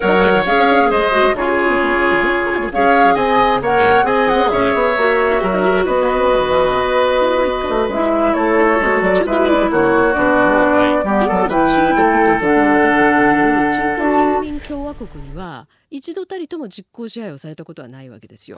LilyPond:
<<
  \new Staff \with { instrumentName = "flute" } { \time 4/4 \tempo 4 = 133 fis''4 f''4 dis''4 cis''4~ | cis''2 f''4 gis''4 | fis''4 gis''8 fis''8 e''2~ | e''4 dis''2.~ |
dis''4. e''4 cis''4. | d''8 e''8 d''8 cis''4 d''4.~ | d''4. g''2 fis''8~ | fis''2. a''4 | }
  \new Staff \with { instrumentName = "oboe" } { \time 4/4 cis''2 c''4 gis'4~ | gis'2 cis''4 dis''4 | cis''4 dis''4 cis''2 | ais'4 b'2.~ |
b'2~ b'8 a'4.~ | a'8 b'4 fis'2~ fis'8~ | fis'8 g'8 a'8 b'4 a'4.~ | a'1 | }
  \new Staff \with { instrumentName = "clarinet" } { \time 4/4 ais'4 gis'4. fis'8 f'4~ | f'2 gis'2 | ais'4 gis'2 fis'4~ | fis'1~ |
fis'4. e'2 fis'8~ | fis'8 e'2 d'4.~ | d'8 b4 e'2 d'8~ | d'2. fis'4 | }
  \new Staff \with { instrumentName = "bassoon" } { \time 4/4 fis4 cis'4 gis4 cis4~ | cis2 cis'4 c'4 | ais4 c'4 cis'8 b8 ais4 | fis4 b2.~ |
b4 a8 gis4 a4 gis8 | fis8 gis4 ais4 b4.~ | b8 g8 fis8 e4 a4 d8~ | d2. d'4 | }
>>